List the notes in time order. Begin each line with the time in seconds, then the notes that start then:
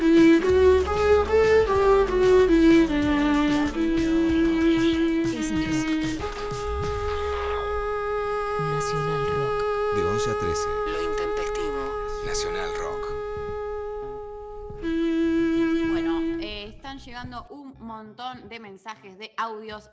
0.00 E4
0.41 F#4
0.86 G#4
1.28 A4
1.66 G4
2.08 F#4
2.48 E4
2.88 D4
3.75 E4
5.35 D#4
6.19 G#4
14.82 E4